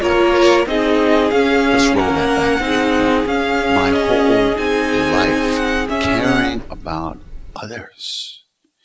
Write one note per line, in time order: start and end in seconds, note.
0.00 0.66 A#3
0.00 0.65 F4
0.00 0.67 A#4
0.00 0.65 C#5
0.66 1.31 C4
0.66 1.31 D#4
0.66 1.95 G#4
0.66 1.30 D#5
1.30 1.96 C#4
1.30 2.60 C#4
1.30 1.95 F5
1.95 2.59 A#3
1.95 2.60 A#4
1.95 3.27 F#5
2.59 3.24 C4
2.59 3.26 D#4
2.59 6.56 G#4
3.26 4.56 C#4
3.26 4.55 C#4
3.26 3.92 F5
3.92 4.57 D#5
4.55 5.88 C4
4.55 5.86 D#4
4.55 5.54 G#5
5.54 5.87 F#5
5.88 6.53 C#4
5.88 6.55 C#4
5.88 6.21 E5
6.22 6.54 F#5